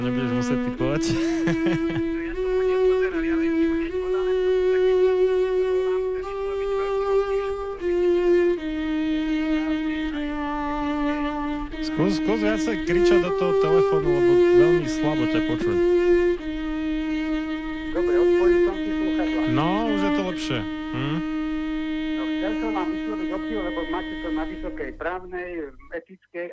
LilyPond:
\new Staff \with { instrumentName = "viola" } { \time 4/4 \tempo 4 = 77 b4 e'2 fis'4 | e'4 fis'2. | g'2 f'4 dis'4~ | dis'4 d'2 dis'4~ |
dis'8 f'8 g'4 f'4 dis'4 | f'4 dis'2 f'4 | dis'4. d'8 dis'2~ | dis'1 | }